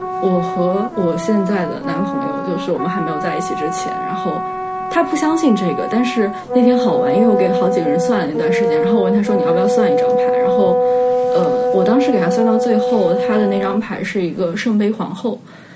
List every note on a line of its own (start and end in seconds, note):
0.00 0.91 F#4
0.91 1.80 E4
1.80 2.72 C#4
2.77 6.45 F#4
6.45 8.29 B3
8.29 9.21 A#3
9.21 13.83 B3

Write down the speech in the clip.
我和我现在的男朋友，就是我们还没有在一起之前，然后他不相信这个，但是那天好玩，因为我给好几个人算了那段时间，然后我问他说你要不要算一张牌，然后呃，我当时给他算到最后，他的那张牌是一个圣杯皇后，